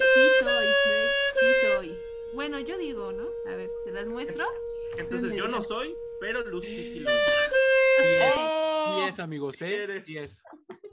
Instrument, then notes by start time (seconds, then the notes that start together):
clarinet
0.00 C5
0.45 C#5
1.35 C5
1.79 A#4
7.05 D5
7.51 C5